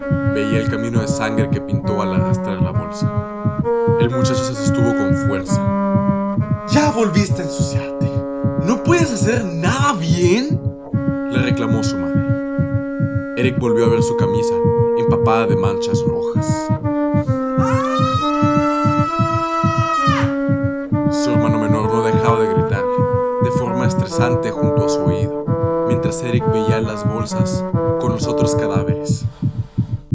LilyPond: \new Staff \with { instrumentName = "bassoon" } { \time 4/4 \tempo 4 = 66 cis'4 cis4 fis4 gis4 | ais8 c'8 cis'4 g4 gis4 | cis1 | cis'2. ais4~ |
ais2 dis'8 d'8 c'4 | d'4 e'4 cis'4 d'4 | a4 b4 fis8 e8 d4 | e4 a8 gis8 fis8 e8 d4 | }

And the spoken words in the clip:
veía el camino de sangre que pintó al arrastrar la bolsa. El muchacho se sostuvo con fuerza. Ya volviste a ensuciarte. ¿No puedes hacer nada bien? Le reclamó su madre. Eric volvió a ver su camisa, empapada de manchas rojas. Su hermano menor no dejaba de gritarle, de forma estresante junto a su oído, mientras Eric veía las bolsas con los otros cadáveres.